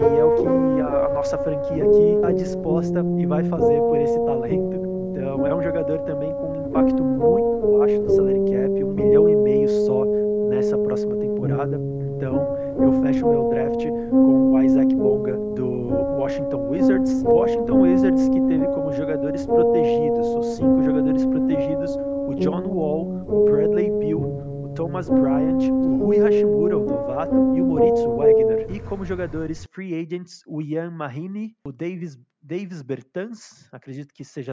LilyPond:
\new Staff \with { instrumentName = "tuba" } { \time 4/4 \tempo 4 = 67 ais8 c'8 cis'4 gis8 fis8 f4 | ais4 fis4 cis'4. c'8 | ais8 gis8 g4 gis2~ | gis8. cis4 cis'8 c'8 ais4 c'16~ |
c'8. gis4 cis'4 c'8 ais8 c'16~ | c'8. cis'4 ais4~ ais16 c'4 | cis'4 fis4 gis4 cis4 | c'4 gis4 cis'8 c'8 ais8 a8 | }